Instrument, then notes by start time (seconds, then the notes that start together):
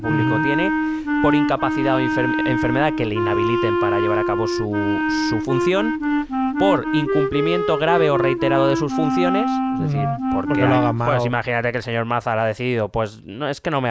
clarinet
0.00 D#4
1.02 D4
1.56 D#4
3.12 F4
4.69 D#4
5.46 F4
5.72 D#4
5.98 D4
6.28 C4
6.52 D4
6.80 D#4
7.05 G4
7.30 G#4
7.85 G4
8.10 F4
8.36 E4
8.86 C4
9.91 A#3
10.17 C4
10.42 D4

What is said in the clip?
público tiene, por incapacidad o enfer- enfermedad que le inhabiliten para llevar a cabo su, su función, por incumplimiento grave o reiterado de sus funciones, es decir, Mm, porque, porque lo haga mal pues imagínate que el señor Mazar ha decidido, pues no es que no me